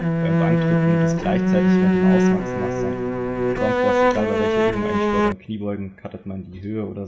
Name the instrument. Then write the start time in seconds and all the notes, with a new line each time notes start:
cello
0.00 E3
1.24 F#3
2.39 B2
3.56 B3
4.15 A3
4.73 G#3